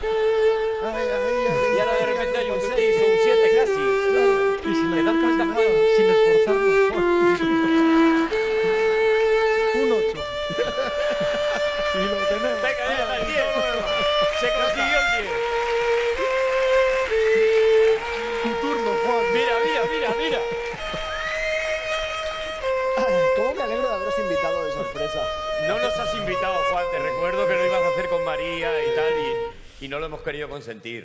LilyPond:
\new Staff \with { instrumentName = "violin" } { \time 4/4 \tempo 4 = 65 a'4 b'2 a'4 | g'4 e'4 a'4 g'8 f'8 | e'4 a'2 d''4~ | d''2 dis''4 d''8 dis''8 |
f''8 ais'4 c''4 a'4 ais'8~ | ais'2~ ais'8 dis''4.~ | dis''8 c''4 cis''4. dis''4~ | dis''8 cis''8 c''2 ais'4 | }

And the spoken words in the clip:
Ay, ay, ay, Y ahora de repente ay, hay un cuando- 6 o un 7 casi. Claro. Y sin ¿Te das cuenta, nada, Juan? sin esforzarnos, Juan. un 8. y lo tenemos. Venga, ya está el Ah, y 10. todo lo demás. Se consiguió el 10. Tu turno, Juan. Mira, mira, mira, mira. ¿Cómo me alegro de haberos invitado de sorpresa? No nos has invitado, Juan. Te recuerdo que lo ibas a hacer con María y tal, y, y no lo hemos querido consentir.